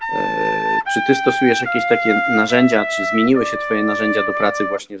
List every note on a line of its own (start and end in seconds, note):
0.00 0.83 A5
0.85 1.65 G5
1.65 2.48 F5
2.48 3.32 E5
3.34 4.78 D5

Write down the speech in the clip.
czy ty stosujesz jakieś takie narzędzia, czy zmieniły się Twoje narzędzia do pracy właśnie w